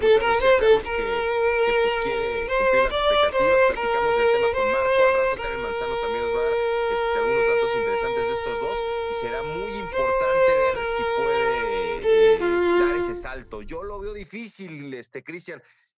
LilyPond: \new Staff \with { instrumentName = "violin" } { \time 4/4 \tempo 4 = 145 a'8 ais'8 c''8 a'8 ais'2~ | ais'2 c''4 d''4 | c''4 ais'2 c''4~ | c''4 ais'2.~ |
ais'1~ | ais'1 | c''2 ais'2~ | ais'4 a'4 f'2 | }